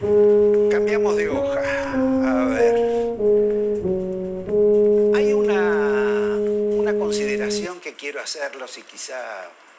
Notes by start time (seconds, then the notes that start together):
0.01 G#3
1.30 C#4
1.91 C4
2.55 A#3
3.17 G#3
3.82 F#3
4.47 G#3